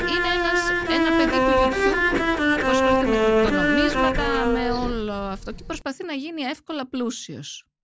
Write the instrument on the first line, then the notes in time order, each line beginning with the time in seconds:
cello
0.00 F4
0.86 E4
1.30 C4
1.72 G4
1.93 F4
2.18 E4
2.37 D4
2.61 C4
3.05 A3
3.49 D4
3.93 C4
4.16 A#3